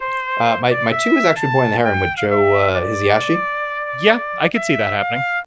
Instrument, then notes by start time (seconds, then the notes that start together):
trumpet
0.00 C5
0.69 D5
0.90 E5
1.35 A5
1.83 G5
2.17 F5
2.30 E5
2.74 D5
4.54 E5
4.98 F5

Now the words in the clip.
Uh, my, my two is actually Boy in the Heron with Joe uh, Hisaishi. Yeah, I could see that happening.